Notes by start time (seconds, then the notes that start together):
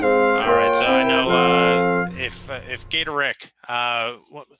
0.00 G#3 C4 C5 F5
0.41 A#3 F4 C#5 G5
0.84 C4 E4 C5
1.03 A#4
1.24 F3 C4 A4 F5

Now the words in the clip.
All right. So I know uh, if uh, if Gator Rick, uh,